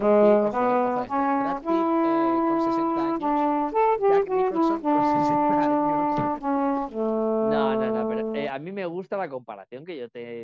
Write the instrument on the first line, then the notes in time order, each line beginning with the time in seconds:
saxophone
0.00 G#3
0.52 B3
1.07 C#4
1.62 E4
3.18 D4
3.72 A4
3.97 G4
4.25 F#4
4.51 E4
4.80 D4
6.38 C#4
6.88 A3